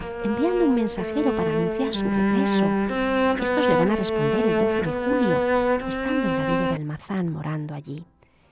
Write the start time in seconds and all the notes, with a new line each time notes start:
0.00 A#3
0.97 A3
1.93 G3
2.89 C4
3.38 B3
3.87 A3
4.84 B3
5.80 C4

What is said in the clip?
enviando un mensajero para anunciar su regreso. Estos le van a responder el 12 de julio, estando en la villa de Almazán morando allí.